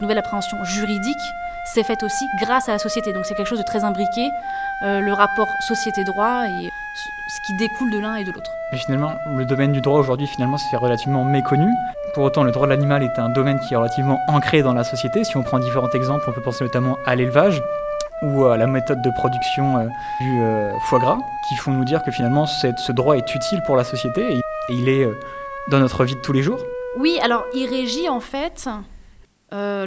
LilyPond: \new Staff \with { instrumentName = "flute" } { \time 4/4 \tempo 4 = 68 f''2 g''4 dis''4 | f''4 g''2~ g''8 gis''8~ | gis''4. e''2 gis''8~ | gis''8 fis''4 d''4 e''4 fis''8~ |
fis''8 e''4 d''4 cis''4 d''8~ | d''8 e''4 fis''4 gis''4 a''8 | gis''8 fis''4. e''4 dis''4 | cis''2 b'2 | }